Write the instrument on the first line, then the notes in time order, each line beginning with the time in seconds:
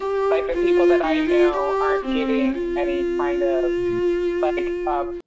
viola
0.00 G4
0.54 F4
1.03 D#4
1.26 F4
1.53 G4
2.02 C4
2.54 F4